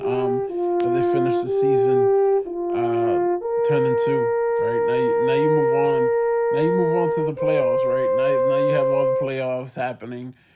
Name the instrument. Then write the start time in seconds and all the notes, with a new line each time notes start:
horn
0.00 G4
0.48 F4
1.45 G4
2.45 F4
3.41 A#4
7.36 C5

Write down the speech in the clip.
Um, they finished the season, uh, ten and two. Right now, you, now you move on. Now you move on to the playoffs. Right now, now you have all the playoffs happening.